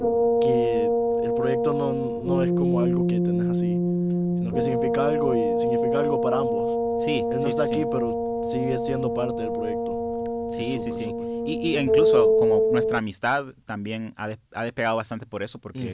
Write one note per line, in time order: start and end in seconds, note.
0.00 2.24 A#3
2.24 4.50 F3
4.53 11.85 A#3
11.85 12.98 A3